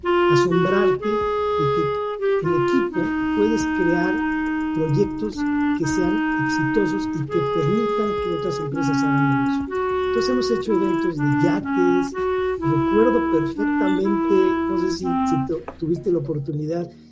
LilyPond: \new Staff \with { instrumentName = "clarinet" } { \time 4/4 \tempo 4 = 124 f'4 fis'4 gis'2~ | gis'8 g'8 f'4 dis'2~ | dis'2. d'4 | dis'2. gis'4~ |
gis'2 cis'2 | fis'2 e'4 d'4 | cis'4 fis'4 e'2 | d'4 e'2 c'4 | }